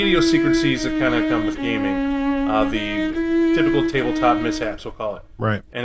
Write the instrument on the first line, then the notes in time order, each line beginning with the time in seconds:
viola
0.00 E4
0.75 D#4
1.56 C#4
2.73 D#4
3.14 E4
3.94 D#4